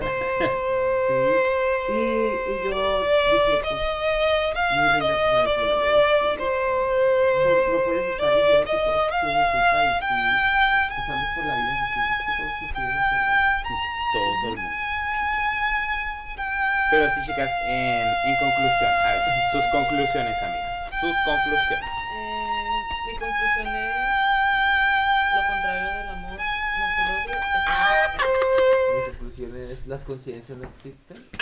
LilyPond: \new Staff \with { instrumentName = "violin" } { \time 4/4 \tempo 4 = 66 c''2. d''4 | dis''4 f''8 dis''8 d''4 c''4~ | c''4 d''8 dis''8 f''4 g''4 | gis''2 g''4 ais''4 |
gis''2 g''4 f''4~ | f''2. g''4 | ais''4. gis''8 g''2~ | g''4 gis''4 g''4 c''4 | }